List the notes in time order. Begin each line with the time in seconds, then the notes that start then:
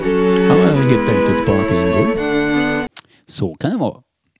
0.00 F#3 C#4 F#4 A4
0.73 G#3 B3 E4 B4
1.44 A3 C#5
2.16 D3 D4 F#5
2.53 B3